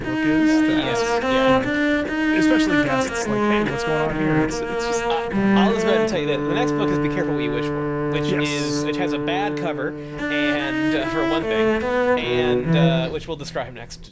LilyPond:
\new Staff \with { instrumentName = "cello" } { \time 4/4 \tempo 4 = 147 dis'2 ais4 c'4 | d'4 dis'4. d'8 c'8 ais8 | gis4 ais4 dis4 ais4~ | ais4 g4 a4 d4~ |
d1~ | d1~ | d4 d'4 dis'4 e'4 | a4 b4 b,4 e4 | }